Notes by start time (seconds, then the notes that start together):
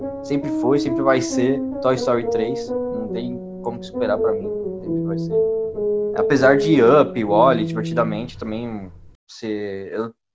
0.00 C#4
0.41 D#4
0.86 E4
1.29 C4
1.71 C#4
1.96 B3
2.22 A#3
2.67 B3
3.07 F#3
3.93 B3
4.16 A3
4.42 G#3
4.62 F#3
4.85 E3
5.29 A3
5.74 G#3
6.14 A3
6.37 G#3
6.81 F#3
7.27 E3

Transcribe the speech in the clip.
sempre foi, sempre vai ser Toy Story 3. Não tem como superar para mim. Sempre vai ser. Apesar de Up, Wally, divertidamente, também ser, eu,